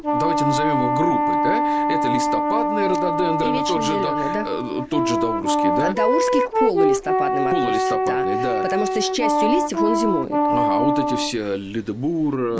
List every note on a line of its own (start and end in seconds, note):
0.00 4.86 D4
4.87 5.41 E4
5.41 5.94 D4
5.94 6.48 B4
6.52 6.71 A4
6.71 6.98 G4
7.02 9.16 F#4
9.16 9.70 D4
9.71 10.25 E4
10.27 11.35 D4